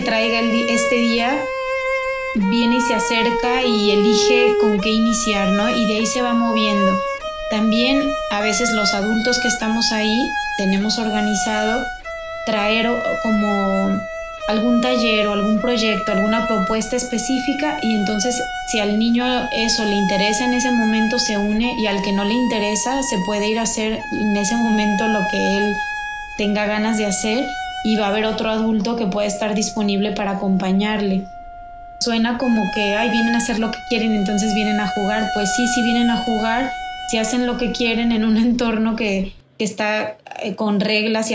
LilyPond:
\new Staff \with { instrumentName = "violin" } { \time 4/4 \tempo 4 = 50 cis''4 c''4 ais'4 gis'4 | dis''4 cis''4 dis''4 f''8 fis''8 | gis''4 fis''4 e''2 | dis''4 e''4 fis''2 |
gis''2 ais''2 | gis''2 fis''2 | f''2. gis''4 | fis''1 | }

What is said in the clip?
traiga este día, viene y se acerca y elige con qué iniciar, ¿no? Y de ahí se va moviendo. También a veces los adultos que estamos ahí tenemos organizado traer como algún taller o algún proyecto, alguna propuesta específica y entonces si al niño eso le interesa en ese momento se une y al que no le interesa se puede ir a hacer en ese momento lo que él tenga ganas de hacer y va a haber otro adulto que puede estar disponible para acompañarle. Suena como que, ay, vienen a hacer lo que quieren, entonces vienen a jugar. Pues sí, sí vienen a jugar, si hacen lo que quieren en un entorno que, que está eh, con reglas y